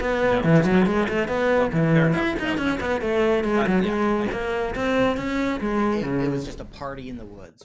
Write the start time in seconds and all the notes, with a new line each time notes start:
0.00 B3
0.43 E3
0.64 F#3
0.86 G#3
1.08 A3
1.28 B3
1.72 E3
2.13 E4
2.39 D#4
2.57 C#4
2.80 B3
3.01 A3
3.44 G#3
3.66 F#3
3.83 G#3
4.31 A#3
4.75 C4
5.17 C#4
5.60 G#3
6.01 C#3